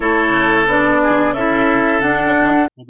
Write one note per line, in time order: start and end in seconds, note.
0.00 0.65 A3
0.00 0.67 E4
0.00 1.02 A4
0.00 0.67 C#5
0.66 1.33 B3
0.66 1.35 D4
0.66 1.33 D5
1.02 1.34 G#4
1.33 2.01 C#4
1.33 2.02 E4
1.33 2.68 A4
1.33 2.00 E5
2.00 2.68 D4
2.00 2.68 F#5